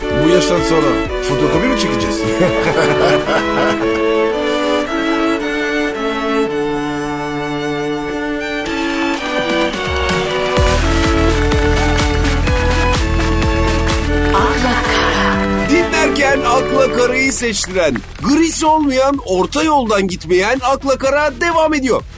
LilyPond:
<<
  \new Staff \with { instrumentName = "violin" } { \time 4/4 \tempo 4 = 111 d''4 e''4 d''2 | cis''4 d''4 e''4 cis''4 | d''4 e''4 fis''4 e''4 | fis''2.~ fis''8 g''8 |
a''4 g''4 fis''4 d''4 | e''4 fis''2 gis''4 | a''2 fis''2 | e''2 d''2 | }
  \new Staff \with { instrumentName = "violin" } { \time 4/4 a'2 b'2 | a'2 b'4 a'4~ | a'8 gis'8 a'2.~ | a'1~ |
a'4 d''4 cis''4 b'4 | a'2. b'4 | cis''2 a'4 b'4~ | b'4 a'8 g'8 fis'2 | }
  \new Staff \with { instrumentName = "viola" } { \time 4/4 fis'4 e'4 fis'4 e'4~ | e'4 fis'4 e'2 | d'4 e'4 d'4 cis'4 | d'1 |
e'4 d'8 e'8 fis'2 | e'4 d'2. | e'2 d'2~ | d'4 cis'4 a2 | }
  \new Staff \with { instrumentName = "cello" } { \time 4/4 d'4 cis'4 b8 a8 gis4 | a4 d4 gis4 a4 | b4 cis'4 d'4 a4 | d2. d'4 |
cis'4 b4 ais4 b4 | cis'4 d'4. cis'8 b4 | a2 d'8 cis'8 b8 a8 | g4 a4 d2 | }
>>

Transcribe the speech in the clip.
Bu yaştan sonra fotokopi mi çekeceğiz? akla kara, Dinlerken akla karayı seçtiren, grisi olmayan, orta yoldan gitmeyen akla kara devam ediyor.